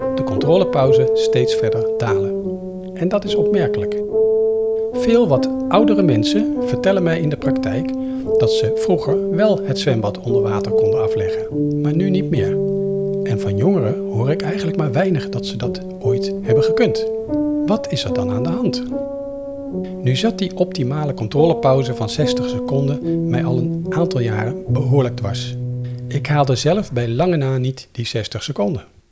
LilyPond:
\new Staff \with { instrumentName = "tuba" } { \time 4/4 \tempo 4 = 73 c'8 b8 a4. g8 fis4 | gis4 a4 b8 c'8 d'4 | b4 c'4 a4 g4 | fis8 g8 a4 d4 g4~ |
g2. fis8 g8 | a4 d'8 cis'8 b4 cis'4 | fis2 ais4 b4 | e4 fis4 b,2 | }